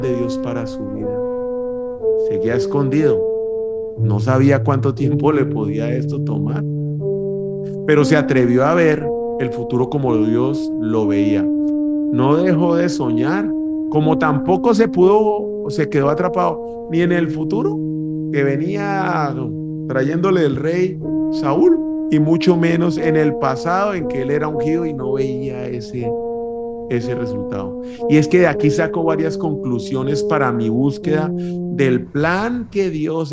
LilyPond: \new Staff \with { instrumentName = "tuba" } { \time 4/4 \tempo 4 = 60 c'4 b4 a8 g8 a4 | a,4 d2 g4 | c'4 ais4 dis'4 d'4~ | d'4 dis'4 c'4 gis4 |
ais4 dis2.~ | dis4 dis'2 ais4 | b8 ais8 gis4 ais4 b4 | ais8 gis8 g4 gis4 f4 | }